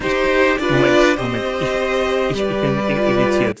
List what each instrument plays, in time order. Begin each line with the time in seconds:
0.00 cello D#4, viola D#4, violin G4 C5
0.57 cello D4, viola F4, violin B4 D5
1.15 cello C4, viola G4, violin C5 D#5
2.34 cello G3, violin B4 D5
2.95 viola F4